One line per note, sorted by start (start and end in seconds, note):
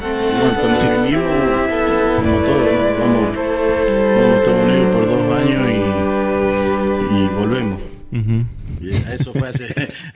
0.00 0.55 A3
0.00 0.56 C4
0.00 1.11 A4
0.00 1.11 F#5
0.55 1.10 B3
0.55 1.11 D4
1.11 1.69 C4
1.11 4.44 E4
1.11 1.69 G4
1.11 2.23 E5
1.69 2.24 B3
1.69 2.23 A4
2.23 2.78 A3
2.23 3.34 B4
2.23 3.34 D5
2.78 3.34 G#3
3.34 3.86 A3
3.34 5.56 A4
3.34 5.55 C5
3.86 4.42 G3
4.44 5.00 F#3
4.44 7.78 D4
5.03 5.55 D3
5.55 7.77 G3
5.55 7.78 G4
5.55 7.77 B4